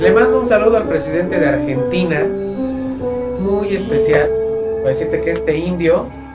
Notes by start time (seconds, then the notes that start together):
0.00 A3
0.41 B3
0.84 C#4
1.30 D4
1.73 B3
2.15 G3
2.55 C4
3.00 B3
3.43 G3
3.87 A3